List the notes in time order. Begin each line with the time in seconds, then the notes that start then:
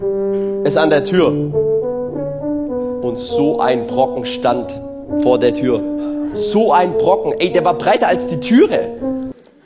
0.00 G3
1.19 D3
1.52 A3
1.81 B3
2.14 C#4
2.41 D4
2.68 B3
3.28 A#3
3.88 B3
4.47 C#4
5.09 D4
6.32 G#3
6.90 A3
7.50 A#3
8.09 B3
8.68 A#3
9.00 C4